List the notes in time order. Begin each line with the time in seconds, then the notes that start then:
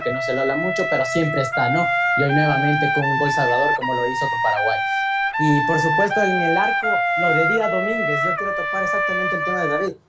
0.00 E5
1.52 F5
2.28 G5
3.02 A5
3.80 A#5
4.56 G5
5.33 A5
6.10 G5
6.83 F5
7.62 E5
8.36 D5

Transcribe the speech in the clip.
que no se lo habla mucho, pero siempre está, ¿no? Y hoy nuevamente con un gol salvador, como lo hizo con Paraguay. Y por supuesto, en el arco, lo de Dida Domínguez. Yo quiero topar exactamente el tema de David.